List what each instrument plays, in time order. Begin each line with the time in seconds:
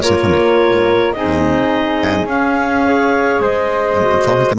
0.00 double bass A#3, clarinet F4 C#5, flute A#4
1.12 double bass C4, clarinet D#4 D#5, flute G#4
2.26 double bass C#4, clarinet C#4 F5
2.84 clarinet G#4, flute C#5
3.39 double bass G#3, flute C5, clarinet D#5
3.99 clarinet F#4